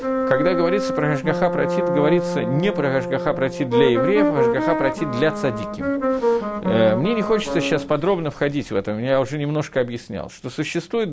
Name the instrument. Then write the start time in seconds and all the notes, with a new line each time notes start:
bassoon
0.00 C4
1.23 F3
3.70 A#3
3.93 C4
4.13 D4
4.35 A#3
4.56 D#4
4.96 G#3
5.78 C#4
6.00 C4
6.20 A#3
6.40 G#3
6.63 F#3
7.01 G#3
7.44 C#3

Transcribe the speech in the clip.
когда говорится про гашгаха протит, говорится не про гашгаха протит для евреев, а гашгаха протит для цадиким. Э, мне не хочется сейчас подробно входить в это, я уже немножко объяснял, что существует